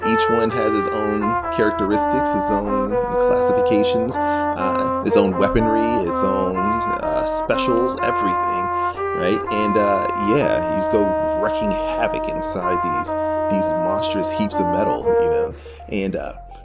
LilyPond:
\new Staff \with { instrumentName = "trombone" } { \time 4/4 \tempo 4 = 124 a'4 g'4. f'8 e'4 | d'4. c'8 b2~ | b8 d'4 c'4 ais8 c'8 d'8~ | d'8 c'4 f'4 dis'4 c'8~ |
c'8 f'2 g'4 f'8~ | f'4. dis'2~ dis'8~ | dis'2 f'4 dis'4~ | dis'2 d'4 ais4 | }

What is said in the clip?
each one has its own characteristics, its own classifications, uh, its own weaponry, its own uh, specials, everything, right? And uh, yeah, you just go wrecking havoc inside these these monstrous heaps of metal. You know, and uh,